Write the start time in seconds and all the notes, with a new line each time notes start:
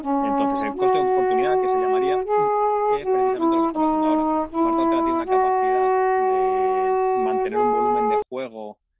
0.00 C#4
0.74 F#4
2.24 G#4
3.00 F#4
3.35 E4
3.72 D#4
4.49 E4
5.24 F#4
7.49 G#4